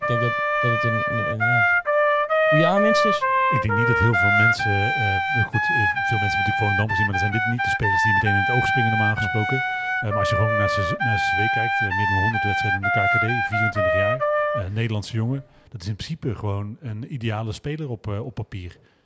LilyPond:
\new Staff \with { instrumentName = "trumpet" } { \time 4/4 \tempo 4 = 131 d''2. f''4 | d''4 dis''4 d''4 c''4 | ais'4 f''4 g''2 | gis''4 g''2 a''8 g''8 |
fis''8 g''8 a''4 g''2 | fis''2 d''2 | g''2 a''4 g''4 | f''4 g''8 f''8 dis''4 d''4 | }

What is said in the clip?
Ik denk dat, dat het een, een, een ja, goede aanwinst is. Ik denk niet dat heel veel mensen, eh, goed, eh, veel mensen hebben natuurlijk Volendam gezien, maar dan zijn dit niet de spelers die meteen in het oog springen normaal gesproken. Eh, maar als je gewoon naar zijn naar CV kijkt, meer dan 100 wedstrijden in de KKD, 24 jaar, Nederlandse jongen, dat is in principe gewoon een ideale speler op, op papier.